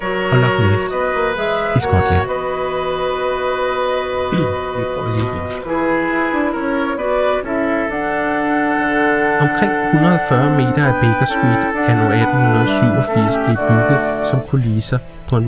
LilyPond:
<<
  \new Staff \with { instrumentName = "flute" } { \time 4/4 \tempo 4 = 133 cis''2 dis''4 e''4 | fis''4 dis''2.~ | dis''1~ | dis''8 b'2 cis''4 d''8~ |
d''8 e''4 fis''2~ fis''8~ | fis''1 | g''2 fis''2 | e''2 d''2 | }
  \new Staff \with { instrumentName = "oboe" } { \time 4/4 ais'2 b'2 | cis''4 b'2.~ | b'1~ | b'8 gis'2 ais'4 b'8~ |
b'8 a'2.~ a'8~ | a'1 | b'4 a'2 b'4~ | b'4 a'8 g'8 fis'2 | }
  \new Staff \with { instrumentName = "clarinet" } { \time 4/4 fis'2. gis'4 | fis'1~ | fis'1~ | fis'8 e'2. fis'8~ |
fis'8 e'4 d'2~ d'8~ | d'1~ | d'4 e'4 d'2~ | d'4 cis'4 a2 | }
  \new Staff \with { instrumentName = "bassoon" } { \time 4/4 fis2 b8 ais8 gis4 | ais4 b2.~ | b2.~ b8 b,8~ | b,8 e4 e'8 d'8 cis'4 b8~ |
b8 cis'4 d'2 d8~ | d2 d'4 c'4 | b4 cis'4 d'8 cis'8 b8 a8 | g4 a4 d2 | }
>>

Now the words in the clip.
og Loch Ness i Skotland. Vi prøver lige igen. Omkring 140 meter af Baker Street er nu 1887 blevet bygget som kulisser på en